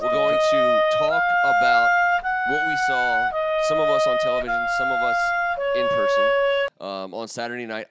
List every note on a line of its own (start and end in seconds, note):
0.00 1.09 D#5
1.09 2.20 F5
2.22 3.31 F#5
3.31 4.42 D#5
4.46 5.57 F5
5.57 6.68 C#5